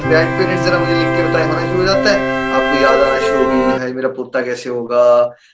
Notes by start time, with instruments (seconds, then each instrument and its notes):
0.00 tuba C3, cello E4, oboe G4, violin C5
1.88 tuba C4, cello G4, oboe C5, violin E5
2.86 tuba A#3
3.17 tuba A3, cello C4
3.48 tuba G3, oboe A#4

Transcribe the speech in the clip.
ग्रैंड पेरेंट्स जरा मुझे लिख के बताए। होना शुरू हो जाता है? आपको याद आना शुरू होगी हाय मेरा पोता कैसे होगा?